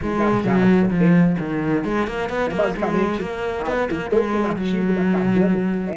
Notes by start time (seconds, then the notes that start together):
0.01 G#3
0.44 F#3
0.90 F3
1.39 D#3
1.84 G#3
2.07 A#3
2.29 B3
2.51 A#3
2.76 G#3
3.20 A#3
3.66 B3
3.91 A#3
4.11 G#3
4.56 F#3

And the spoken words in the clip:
engajados, ok? Então, basicamente, a, o token nativo da Cardano é